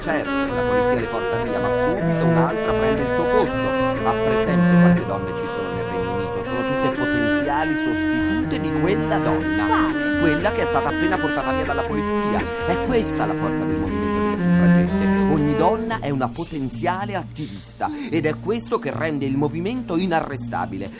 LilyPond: \new Staff \with { instrumentName = "cello" } { \time 4/4 \tempo 4 = 121 d'8 cis'8 b4 ais4 b4 | e4 a4 b4 c'4 | a4 f4 ais2~ | ais4 c'4 d'4 dis'4~ |
dis'4 dis2 dis'4 | d'4 ais4 dis'8 d'8 c'8 ais8 | gis4 ais4 dis2 | gis4 f4 g4 a4 | }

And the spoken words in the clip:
Certo, la polizia le porta via, ma subito un'altra prende il suo posto. Ha presente quante donne ci sono nel Regno Unito? Sono tutte potenziali sostitute di quella donna. Quale? Quella che è stata appena portata via dalla polizia. È questa la forza del movimento delle suffragette. Ogni donna è una potenziale attivista ed è questo che rende il movimento inarrestabile.